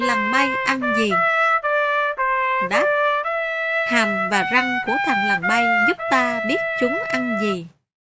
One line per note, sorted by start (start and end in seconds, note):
0.00 0.80 C5
0.81 1.08 D5
1.10 1.62 E5
1.62 2.16 D5
2.17 2.71 C5
2.72 3.23 D5
3.23 4.31 E5
4.31 4.86 F#5
4.86 5.40 G5
5.42 5.96 F5
5.98 7.58 E5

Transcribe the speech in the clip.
lằn bay ăn gì? Đáp, hàm và răng của thằng lằn bay giúp ta biết chúng ăn gì.